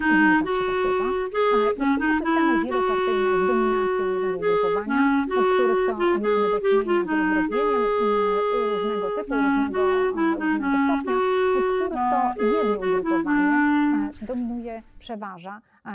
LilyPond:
\new Staff \with { instrumentName = "clarinet" } { \time 4/4 \tempo 4 = 136 dis'4 fis'2 gis'4 | cis'8 dis'8 e'4 fis'2~ | fis'2 gis'4 cis'4 | fis'4. f'8 gis'4 g'8 f'8 |
dis'4 gis'2.~ | gis'4 cis'4 fis'4 e'8 dis'8 | cis'4 fis'2 b4 | gis'4 fis'8 e'8 d'2 | }